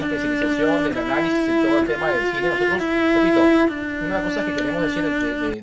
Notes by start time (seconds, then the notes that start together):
0.00 D4
0.93 E4
1.86 F4
2.78 E4
3.68 D4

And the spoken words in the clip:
la especialización del análisis en todo el tema del cine. Nosotros, repito, una de las cosas que queremos decir de,